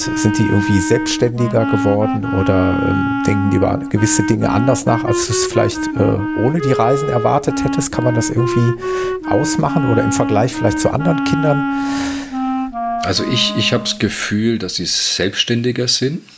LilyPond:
\new Staff \with { instrumentName = "clarinet" } { \time 4/4 \tempo 4 = 137 dis'2. gis8 cis'8~ | cis'8 c'8 cis'2.~ | cis'4 dis'4 cis'4 dis'8 f'8 | fis'8 f'8 dis'8 cis'8 dis'4 gis'4~ |
gis'4 cis'4 dis'4 f'4 | fis'4 dis'4 cis'2 | dis'4 cis'2. | c'4 ais4 gis2 | }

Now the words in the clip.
Sind die irgendwie selbstständiger geworden oder ähm, denken die über gewisse Dinge anders nach, als du es vielleicht äh, ohne die Reisen erwartet hättest? Kann man das irgendwie ausmachen oder im Vergleich vielleicht zu anderen Kindern? Also ich, ich habe das Gefühl, dass sie selbstständiger sind